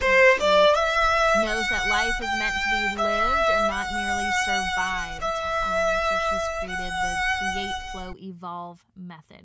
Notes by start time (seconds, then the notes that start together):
0.00 C5
0.40 D5
0.74 E5
1.46 F#5
2.21 G5
2.98 E5
3.71 F#5
5.21 E5
6.67 F#5